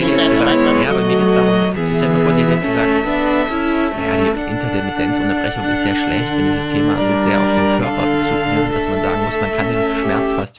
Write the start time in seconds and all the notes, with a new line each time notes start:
0.00 A3 C#4 E4 C#5
0.44 G#3 B3
0.85 F#3 A3 F#4 D#5
1.74 E3 B3 G#4 E5
2.60 A3 C#4 A4
3.04 B3 D4
3.48 C#4 E4
3.91 A3 C#4
4.34 D4 F#5
6.11 D3
6.95 G3 A#4 D5
7.82 D3 A4 F5
8.71 A3 E5
9.57 C#4
10.01 G4